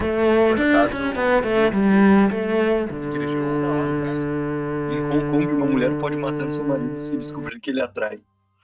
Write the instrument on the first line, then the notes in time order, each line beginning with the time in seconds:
cello
0.00 A3
0.57 D4
0.92 C#4
1.15 B3
1.43 A3
1.72 G3
2.30 A3
2.90 D3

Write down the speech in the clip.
Foi no caso o Neil que, Hum, que dirigiu que hora, o. Barney. Em Hong Kong, uma mulher pode matar seu marido se descobrir que ele atrai.